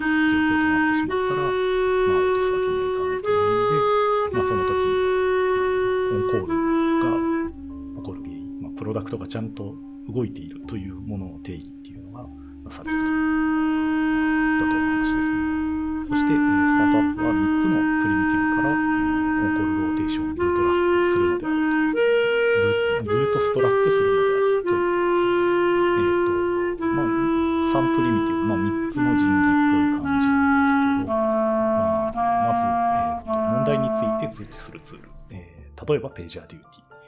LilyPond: \new Staff \with { instrumentName = "clarinet" } { \time 4/4 \tempo 4 = 56 dis'4 fis'2 gis'4 | fis'2 e'4 cis'4~ | cis'1 | dis'2. d'4 |
dis'2. f'4 | dis'8 ais'4 gis'8 g'4 f'4~ | f'4 e'2 d'4 | cis'4 a4 ais4 a4 | }